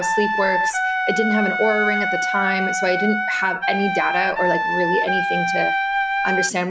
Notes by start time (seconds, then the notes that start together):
0.00 A5
0.73 F#5
3.61 G5
4.35 A5
5.06 G5